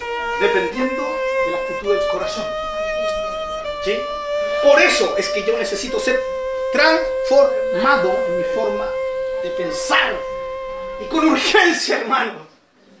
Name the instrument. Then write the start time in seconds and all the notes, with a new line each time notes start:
violin
0.00 A#4
0.74 C5
1.84 D5
2.20 D#5
3.64 D5
5.86 C5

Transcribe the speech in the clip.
dependiendo de la actitud del corazón. ¿Sí? Por eso es que yo necesito ser transformado en mi forma de pensar. Y con urgencia, hermano.